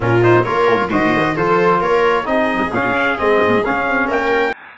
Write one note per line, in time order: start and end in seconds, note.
0.00 0.44 A#2
0.00 0.20 C#4
0.00 0.44 F4
0.00 0.23 A#4
0.22 0.45 D#4
0.22 0.44 C5
0.44 0.91 A#3
0.44 0.90 F4
0.44 0.89 A#4
0.44 0.89 C#5
0.89 1.36 D#3
0.89 1.36 F#4
0.89 1.35 C5
0.89 1.36 D#5
1.35 1.81 F3
1.35 2.24 F4
1.35 1.80 A4
1.35 1.81 C5
1.80 2.26 A#3
1.80 2.25 A#4
1.80 2.26 C#5
2.24 2.71 C4
2.24 2.70 D#4
2.24 4.07 G#4
2.24 2.71 D#5
2.73 3.18 C#4
2.73 3.17 C#4
2.73 3.18 F5
3.17 3.65 G#3
3.17 3.63 C4
3.17 3.64 D#5
3.64 4.53 C#4
3.64 3.88 C#4
3.64 4.10 F5
3.88 4.11 C4
4.07 4.53 A#3
4.07 4.53 A#4
4.07 4.53 G5